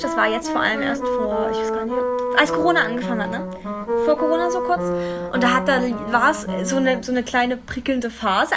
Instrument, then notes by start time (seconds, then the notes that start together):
bassoon
0.00 E4
0.43 D#4
0.72 C#4
0.99 B3
1.29 A3
1.87 B3
2.43 E3
3.00 F#3
3.63 G#3
3.86 A#3
4.15 B3
4.75 F3
5.33 F#3
5.89 G#3
6.45 F#3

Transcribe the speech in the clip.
Das war jetzt vor allem erst vor, ich weiß gar nicht, als Corona angefangen hat, ne? Vor Corona so kurz. Und da hat da war es so eine, so eine kleine prickelnde Phase.